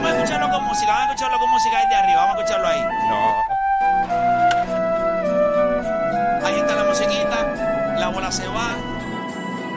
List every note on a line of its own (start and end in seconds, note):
0.00 0.29 E5
0.30 0.56 F#5
0.56 1.14 G#5
1.16 1.74 A5
1.74 2.32 G5
2.32 2.89 E5
2.89 3.47 A5
3.48 4.06 G5
4.07 4.65 F5
4.67 5.22 E5
5.22 5.80 D5
5.82 6.11 E5
6.11 6.40 F5
6.40 7.56 D5
7.56 8.14 E5